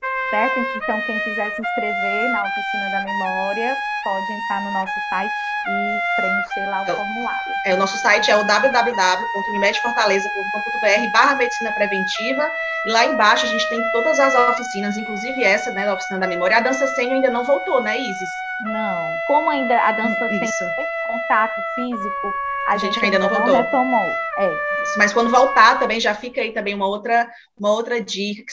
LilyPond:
\new Staff \with { instrumentName = "trumpet" } { \time 4/4 \tempo 4 = 74 c''4 dis''4 f''4 g''8. ais''16 | gis''4 ais''4 gis''4 f''4 | g''2 gis''8. g''16 ais''4 | gis''2. e''4 |
dis''4 e''4 fis''2 | e''4 fis''2 e''4~ | e''2. cis''4~ | cis''8 d''8 e''4 d''4 cis''4 | }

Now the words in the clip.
Certo? Então, quem quiser se inscrever na oficina da memória, pode entrar no nosso site e preencher lá o é, formulário. É, o nosso site é o www.unimedfortaleza.com.br barra medicina preventiva e lá embaixo a gente tem todas as oficinas, inclusive essa, né, da oficina da memória. A dança sênior ainda não voltou, né, Isis? Não. Como ainda a dança tem muito contato físico, a, a gente, gente, ainda, não, voltou. não retomou. É. Isso, mas quando voltar também já fica aí também uma outra, uma outra dica, que